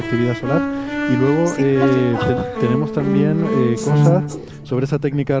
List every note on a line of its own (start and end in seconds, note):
0.00 0.43 E4
0.43 0.86 C#4
0.86 1.73 D4
1.74 2.14 C#4
2.14 2.55 B3
2.55 2.98 A3
3.02 3.43 G3
3.43 3.87 A3
3.87 4.31 D3